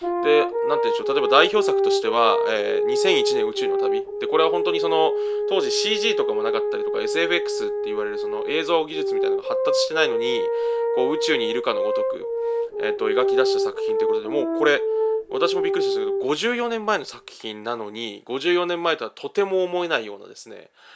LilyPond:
\new Staff \with { instrumentName = "horn" } { \time 4/4 \tempo 4 = 118 f'4 ais'4 gis'4 g'4 | ais'4 gis'2 g'4 | gis'1~ | gis'1~ |
gis'4. g'4 c''4 ais'8~ | ais'2. c''4 | ais'4 gis'8 g'4. a'4 | e'4 a'4 g'2 | }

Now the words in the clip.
で、なんて言うんでしょう、例えば代表作としては、えー、2001年宇宙の旅。で、これは本当にその、当時 CG とかもなかったりとか、SFX って言われるその映像技術みたいなのが発達してないのに、こう宇宙にいるかのごとく、えー、と描き出した作品ということでもうこれ、私もびっくりしたんですけど、54年前の作品なのに、54年前とはとても思えないようなですね、